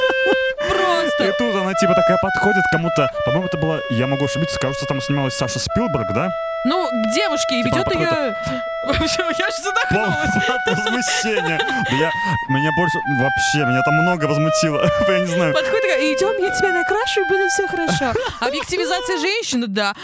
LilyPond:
\new Staff \with { instrumentName = "clarinet" } { \time 4/4 \tempo 4 = 106 c''4 d''2 e''4 | fis''4 e''8 d''8 cis''2~ | cis''2 e''2~ | e''1~ |
e''4 fis''2. | g''4 ais''4 a''4 g''4 | f''4 dis''4 d''4 c''4~ | c''4 fis''4 g''2 | }